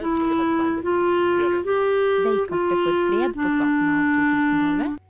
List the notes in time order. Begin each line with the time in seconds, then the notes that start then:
0.00 E4
0.82 F4
1.64 G4
2.48 F4
3.34 D4